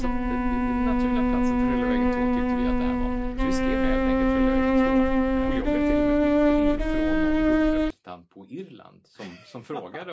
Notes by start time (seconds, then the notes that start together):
0.00 B3
3.37 C4
5.64 D4
6.79 D#4